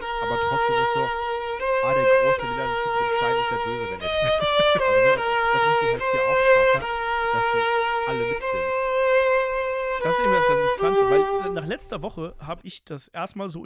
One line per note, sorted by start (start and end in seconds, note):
0.00 1.59 A#4
1.59 2.38 C5
2.38 3.98 A#4
4.00 4.40 D#5
4.40 4.79 D5
4.79 5.16 C5
5.16 5.96 A#4
5.99 6.79 C5
6.80 8.40 A#4
8.40 10.00 C5
10.00 10.77 B4
10.77 11.57 G4